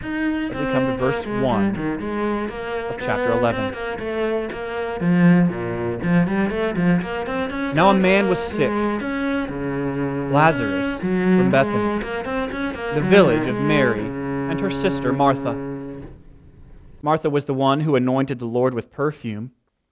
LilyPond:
\new Staff \with { instrumentName = "cello" } { \time 4/4 \tempo 4 = 120 dis'4 c'4 ais8 gis8 g8 dis8 | gis4 ais4 b4 c'8 ais8 | a4 ais4 f4 ais,4 | f8 g8 a8 f8 ais8 c'8 cis'8 c'8 |
ais4 gis4 cis'4 cis4~ | cis4 cis'4 fis4 gis4 | ais8 c'8 cis'8 ais8 fis8 dis8 gis4 | cis1 | }